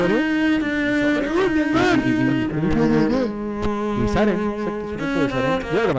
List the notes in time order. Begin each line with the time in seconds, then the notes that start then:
0.00 D#4
0.60 D4
1.24 D#4
2.51 D#3
3.11 G#3
4.99 C#4
5.30 C4
5.61 A#3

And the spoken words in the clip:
historia. Y, y. Y, y, y, y Saren, exacto, su reto de Saren. Yo lo que me